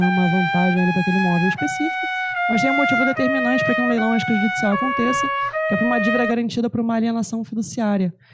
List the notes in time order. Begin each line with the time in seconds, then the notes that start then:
0.00 G5
0.76 G#5
1.57 F#5
2.35 F5
3.15 D#5
3.97 F#5
4.71 C#5
5.52 D#5